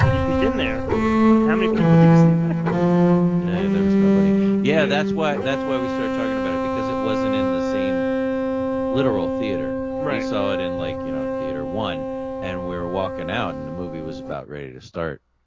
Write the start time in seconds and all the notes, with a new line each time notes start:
0.00 C4
0.92 A3
1.78 E3
2.70 F3
3.57 G3
5.40 C4